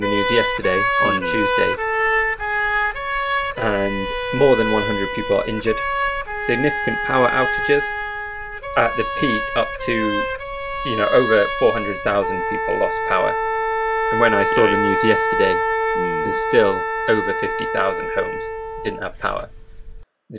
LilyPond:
\new Staff \with { instrumentName = "oboe" } { \time 4/4 \tempo 4 = 101 b'4 cis''4 b'4 a'4 | gis'4 cis''4 b'2~ | b'4. cis''4 gis'4.~ | gis'2~ gis'8 cis''4.~ |
cis''8 c''4 cis''2~ cis''8~ | cis''8 a'2.~ a'8~ | a'1~ | a'1 | }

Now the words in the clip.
the news yesterday on Hmm. Tuesday, and more than 100 people are injured. Significant power outages at the peak, up to you know over 400,000 people lost power. And when I saw the news yesterday, Mm. there's still over 50,000 homes didn't have power the